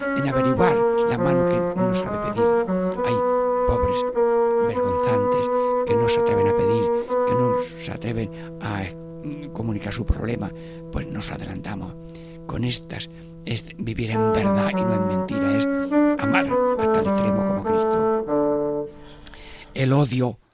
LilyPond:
\new Staff \with { instrumentName = "bassoon" } { \time 4/4 \tempo 4 = 102 cis'8 c'8 ais4 f4 fis8 gis8 | ais8 fis8 b2 ais4 | b2 ais2 | b4 e2.~ |
e1~ | e1 | a8 g8 fis4 cis'4 d'8 cis'8 | b8 a8 g4 a4 d4 | }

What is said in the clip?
en averiguar la mano que no sabe pedir. Hay pobres vergonzantes que no se atreven a pedir, que no se atreven a comunicar su problema, pues nos adelantamos. Con estas es vivir en verdad y no en mentira, es amar hasta el extremo como Cristo. El odio